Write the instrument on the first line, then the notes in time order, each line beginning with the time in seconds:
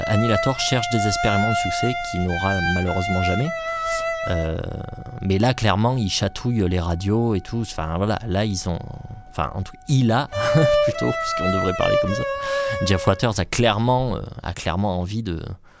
violin
0.00 E5
0.55 F5
2.27 G5
2.86 F5
3.44 E5
4.57 F#5
10.32 D5
10.94 E5
11.79 D5
12.07 C#5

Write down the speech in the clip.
Annihilator cherche désespérément le succès qu'il n'aura malheureusement jamais. Euh, mais là clairement, il chatouille les radios et tout. Enfin voilà, là ils ont, enfin en tout il a plutôt puisqu'on devrait parler comme ça. Jeff Waters a clairement, euh, a clairement envie de